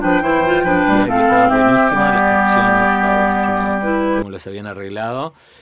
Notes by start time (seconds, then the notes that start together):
0.00 F3 D4 B4 G5
0.21 E3 E4 C5
0.45 F4
0.63 F3 D4 B4
0.87 G3
1.06 A3 C4 A4 F5
1.28 B3
1.48 C4 G4 E5
1.89 G3 B3 D5
3.81 E4 B4